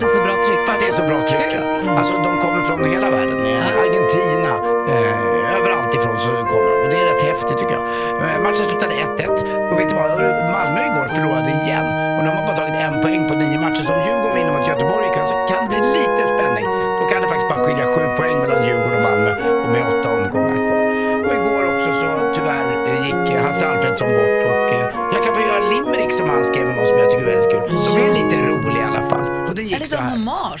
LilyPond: <<
  \new Staff \with { instrumentName = "trumpet" } { \time 4/4 \tempo 4 = 65 d''4 g''4 f''4 dis''4~ | dis''4 d''2 c''4 | d''2 dis''4 f''4 | g''2 fis''4 gis''4 |
ais''4 gis''4 ais''4 dis''4 | f''4 fis''4 dis''4 f''4 | fis''4 f''4 dis''4 cis''4 | dis''2 cis''4. b'8 | }
  \new Staff \with { instrumentName = "horn" } { \time 4/4 ais'2. c''4~ | c''4 ais'2 c''4 | ais'1~ | ais'2. cis''4~ |
cis''4 b'4 ais'4 b'4~ | b'4 ais'4 gis'2 | ais'4 gis'8 ais'8 b'4 ais'8 gis'8 | fis'4 b'8 ais'8 gis'8 fis'8 f'4 | }
  \new Staff \with { instrumentName = "trombone" } { \time 4/4 f'4 dis'4 f'4 g'4 | f'1~ | f'2 dis'4. d'8 | dis'2. f'4 |
fis'4 f'4 fis'2 | gis'4 cis'4 dis'4 cis'4~ | cis'2 gis'8 fis'8 f'4 | dis'8 cis'8 b8 ais8 gis4 cis'4 | }
  \new Staff \with { instrumentName = "tuba" } { \time 4/4 ais4 dis'4 d'4 c'4 | a4 ais2 a4 | ais4 gis4 g8 dis8 ais4 | dis2 dis'4 cis'8 b8 |
ais4 gis4 fis4 b4 | ais8 gis8 ais4 c'4 cis'4 | ais4 f8 fis8 gis4 ais4 | b8 ais8 gis8 fis8 f8 dis8 cis4 | }
>>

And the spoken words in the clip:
det är så bra tryck? För att det är så bra tryck, ja. Alltså de kommer från hela världen. Eh, Argentina, eh, överallt ifrån så kommer de. Och det är rätt häftigt tycker jag. Eh, matchen slutade 1-1. Och vet du vad? Malmö igår förlorade igen. Och nu har man bara tagit en poäng på nio matcher. Som Djurgården vinner mot Göteborg ikväll så kan det bli lite spänning. Då kan det faktiskt bara skilja sju poäng mellan Djurgården och Malmö och med åtta omgångar kvar. Och igår också så tyvärr eh, gick Hasse Alfredsson bort och eh, jag kan få göra en limerick som han skrev en gång som jag tycker är väldigt kul. Som Ja. är lite rolig i alla fall. Och den gick En liten så hommage.